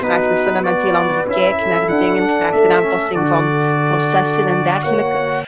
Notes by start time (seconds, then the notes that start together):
0.00 B3 D#4 F#4 B4
0.63 F#4 B4 D5
1.26 C#4 E4 E5
1.58 A4
1.88 D4 F#5
2.18 D4
2.51 A3 E5
2.81 C#4
3.13 D3 F#4 D5
4.82 A#3 C#5 F#5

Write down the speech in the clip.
vraagt een fundamenteel andere kijk naar de dingen, vraagt een aanpassing van processen en dergelijke.